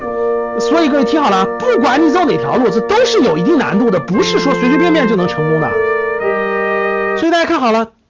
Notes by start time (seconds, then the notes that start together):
0.00 A#3 F4 A#4 D5
4.13 F3 A4 C5
5.16 A#3 A#4 D5
5.69 A3
6.19 G3 G4 D#5